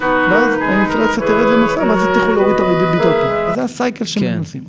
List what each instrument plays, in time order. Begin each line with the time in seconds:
0.00 bassoon B3, clarinet D#4, oboe F#4, flute B4
0.30 bassoon A#3
0.59 bassoon G#3, oboe G#4
0.88 oboe A#4
1.17 bassoon E3, clarinet G#4, oboe B4, flute C#5
1.79 bassoon F#3, clarinet F#4, oboe A#4
2.37 bassoon B3, oboe B4, flute D#5
2.95 bassoon A#3, clarinet G#4, flute E5
3.27 bassoon G#3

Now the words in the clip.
ואז האינפלציה תרד למצב, ואז יצליחו להוריד את הריבית עוד פעם. אז זה הסייקל שמנסים.